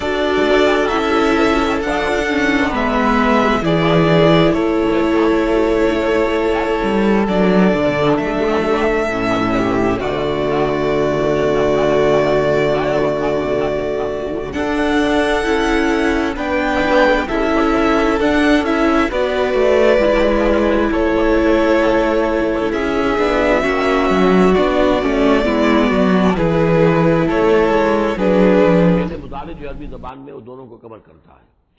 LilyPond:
<<
  \new Staff \with { instrumentName = "violin" } { \time 4/4 \tempo 4 = 66 d''4 e''4 fis''4 e''4 | d''4 cis''2. | d''4 e''2 d''4~ | d''1 |
fis''2 g''4 e''4 | fis''8 e''8 d''2 cis''4~ | cis''4 e''2 d''4~ | d''4 b'4 cis''4 b'4 | }
  \new Staff \with { instrumentName = "violin" } { \time 4/4 a'2. b'4 | gis'4 a'2.~ | a'2~ a'8 g'8 fis'4~ | fis'1 |
a'2 b'4 a'4~ | a'4 b'2 a'4~ | a'4 gis'4 fis'2 | e'8 fis'8 gis'4 a'4 gis'4 | }
  \new Staff \with { instrumentName = "viola" } { \time 4/4 fis'4 e'4 d'8 cis'8 b4 | e'1 | d'2 cis'4 a4~ | a1 |
d'4 e'4 d'4 e'4 | d'8 e'8 fis'4 e'2~ | e'4. d'8 cis'4 d'8 cis'8 | b4 e'2 d'4 | }
  \new Staff \with { instrumentName = "cello" } { \time 4/4 d'4 cis'4 d'4 gis4 | e4 a2~ a8 g8 | fis8 d8 a4 a,4 d4~ | d1 |
d'4 cis'4 b4 cis'4 | d'8 cis'8 b8 a8 gis4 a4~ | a4 cis'8 b8 ais8 fis8 b8 a8 | gis8 fis8 e4 a8 gis8 fis8 f8 | }
>>